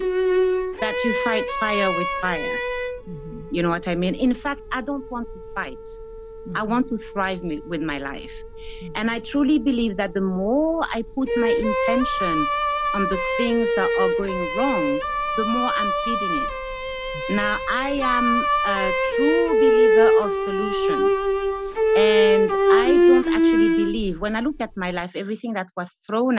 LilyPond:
\new Staff \with { instrumentName = "viola" } { \time 4/4 \tempo 4 = 80 fis'4 b'4 cis''4 b'4 | a'1~ | a'1~ | a'2. ais'8 c''8 |
d''4. c''8 ais'4 c''4 | d''2 c''2 | d''4 c''8 ais'8 a'4 g'4~ | g'4 a'4 g'8 f'8 e'4 | }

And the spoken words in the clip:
that you fight fire with fire. Mm-hmm. You know what I mean? In fact, I don't want to fight. Mm-hmm. I want to thrive me, with my life. Mm-hmm. And I truly believe that the more I put my intention on the things that are going wrong, the more I'm feeding it. Okay. Now, I am a true believer of solution. And I don't actually believe, when I look at my life, everything that was thrown